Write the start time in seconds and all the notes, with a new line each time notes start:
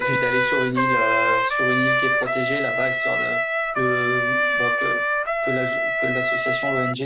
0.00 B4
0.75 C5
1.50 D5
2.25 E5
3.74 D5
5.26 E5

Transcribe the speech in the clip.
puis d'aller sur une île, euh, sur une île qui est protégée là-bas, histoire de, de bah, que que l'association, l'ONG